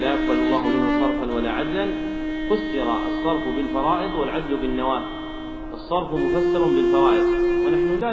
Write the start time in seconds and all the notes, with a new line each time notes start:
0.00 D#4
0.63 D4
1.29 D#4
6.15 F4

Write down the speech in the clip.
لا يقبل الله منه صرفا ولا عدلا فسر الصرف بالفرائض والعدل بالنوافل الصرف مفسر بالفرائض. ونحن لا